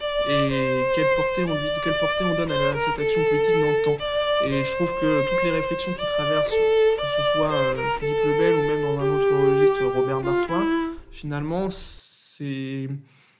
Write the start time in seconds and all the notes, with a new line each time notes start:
0.00 D5
0.49 C5
1.47 D5
2.48 C5
2.73 A#4
2.98 A4
3.99 D5
4.49 C5
5.98 D5
6.50 A4
6.97 D5
7.50 C5
7.75 A#4
8.00 A4
8.99 G4
10.23 F4
10.48 E4